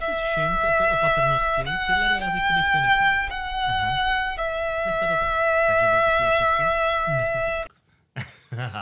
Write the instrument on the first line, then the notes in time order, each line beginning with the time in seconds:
violin
0.00 E5
1.66 F#5
2.20 G5
3.30 F#5
4.37 E5